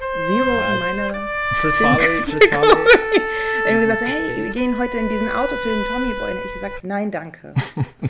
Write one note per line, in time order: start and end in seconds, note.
0.00 1.12 C5
1.12 2.25 D5
2.28 4.55 A4
4.56 6.80 B4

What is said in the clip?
Zero ah, in meine. Ist Chris Farley. Chris Farley. habe gesagt, hey, wir gehen heute in diesen Autofilm Tommy Boy. Und ich gesagt, nein, danke.